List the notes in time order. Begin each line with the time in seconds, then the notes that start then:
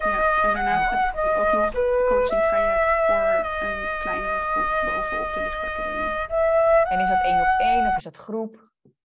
0.00 D#5
0.55 F#5
1.13 D#5
1.74 B4
2.29 E5
3.43 D#5
6.29 E5
6.84 F#5